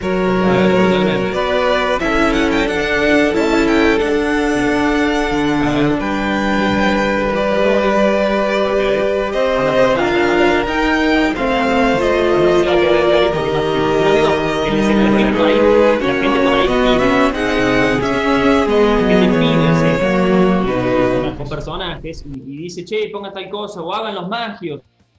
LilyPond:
<<
  \new Staff \with { instrumentName = "violin" } { \time 4/4 \tempo 4 = 90 cis''2 d''4 e''8 fis''16 g''16 | fis''4 a''8 g''8 fis''2~ | fis''4 g''2 d''4~ | d''2 dis''4 f''4 |
g''4 f''4 dis''4 d''4 | dis''2. b'4 | cis''4 dis''8 e''8 fis''4 e''4 | dis''4 cis''2 b'4 | }
  \new Staff \with { instrumentName = "violin" } { \time 4/4 ais'2 b'4 a'4~ | a'1~ | a'4 b'2.~ | b'2 c''4 ais'4~ |
ais'4 c''2 ais'4~ | ais'2. gis'4 | fis'2 gis'2~ | gis'2 fis'2 | }
  \new Staff \with { instrumentName = "viola" } { \time 4/4 fis'2. e'4 | d'4 e'4 d'2~ | d'2. g'4~ | g'2. f'4 |
dis'4 c'4 f'2 | g'2 dis'2 | cis'4 b8 cis'8 dis'4 cis'4 | b2 ais4 dis'4 | }
  \new Staff \with { instrumentName = "cello" } { \time 4/4 fis2 b4 cis'4 | d'4 cis'4 d'2 | d4 g2.~ | g2 c'4 d'4 |
dis'4 a2 ais4 | dis2 g4 gis4 | ais4 b4 c'4 cis'4 | gis8 fis8 e4 fis4 b,4 | }
>>